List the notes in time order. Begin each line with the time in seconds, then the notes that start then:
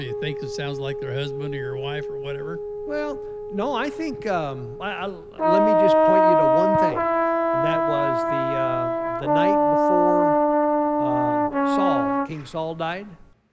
0.00 G#4
5.38 D#4
6.95 E4
9.24 D4
11.51 C#4